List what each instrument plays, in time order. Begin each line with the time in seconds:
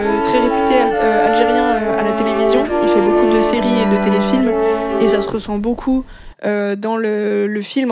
0.00 cello C#4, saxophone E4, viola A4, flute A5
0.49 flute G5
0.88 cello D4, saxophone D4, flute F5
1.77 cello A3, saxophone C#4, flute E5
2.21 viola G4
2.66 cello A#3, saxophone D4, viola F4, flute D5
3.10 cello A3
3.52 viola B4, flute E5
3.59 cello G3
4.42 cello A3, saxophone C#4, viola A4
4.89 viola G4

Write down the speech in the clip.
très réputé algérien à la télévision. Il fait beaucoup de séries et de téléfilms, et ça se ressent beaucoup dans le, le, film.